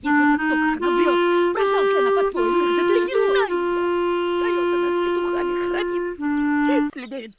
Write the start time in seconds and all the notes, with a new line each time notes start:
0.03 D4
0.37 D#4
0.79 F4
1.55 G4
2.33 F4
3.10 G4
3.47 F4
6.17 D4